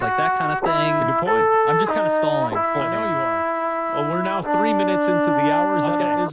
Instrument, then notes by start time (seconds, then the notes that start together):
trombone
0.00 F#4
0.65 E4
1.26 A4
1.87 D#4
2.54 E4
4.44 D4